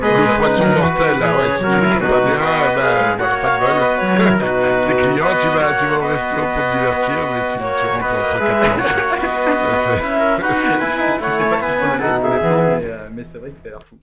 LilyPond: <<
  \new Staff \with { instrumentName = "clarinet" } { \time 4/4 \tempo 4 = 150 dis''4 b'2 cis''4~ | cis''4 b'4 dis''4 f''4 | fis''8 f''8 dis''4 cis''4 b'4~ | b'4 dis''4 fis''4 dis''4~ |
dis''2. cis''4 | dis''4 e''4 fis''4 dis''4~ | dis''4 e''4 fis''4 gis''4 | fis''8 gis''16 a''16 gis''4 fis''8 e''4. | }
  \new Staff \with { instrumentName = "trumpet" } { \time 4/4 b'4. ais'8 b'2 | ais'4 fis'4 b'2 | cis''4. b'4 ais'8 fis'4~ | fis'4 b'4 cis''4 b'4~ |
b'2. cis''4 | b'2 cis''4 b'4~ | b'4. ais'8 b'2 | cis''4 b'4 a'8 gis'4. | }
  \new Staff \with { instrumentName = "trombone" } { \time 4/4 gis'4 dis'4 fis'4 gis'4 | fis'8 e'8 dis'4 fis'4 gis'4 | fis'2~ fis'8 e'8 dis'4~ | dis'4 fis'2.~ |
fis'1~ | fis'4 gis'4 fis'2~ | fis'4 e'4 fis'4 e'8 dis'8 | e'4. cis'8 dis'4 b4 | }
  \new Staff \with { instrumentName = "cello" } { \time 4/4 gis4. fis8 e8 dis8 e8 cis8 | fis4 b,4 b4 ais8 gis8 | ais4 b4 fis4 b,4~ | b,4 b4 ais4 b4~ |
b2. ais4 | b8 ais8 gis4 ais4 b4~ | b4 cis'4 dis'4 e'4 | a4 b4 b,4 e4 | }
>>